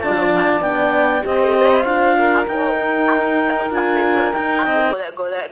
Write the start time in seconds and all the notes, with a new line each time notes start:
0.00 D4 F4 D5 A5
0.60 B3 D4 G5
1.21 C4 G4 C5 D#5
1.84 D4 F4 F5
2.17 A#4
2.47 D#4 G5
3.70 D4 F4 G#5
4.32 D#4 G5
4.63 C4 D#5